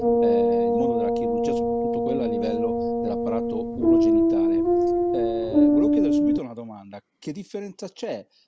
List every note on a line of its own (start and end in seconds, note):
0.00 3.80 A#3
3.82 4.64 E4
4.64 5.49 F4
5.52 6.36 D4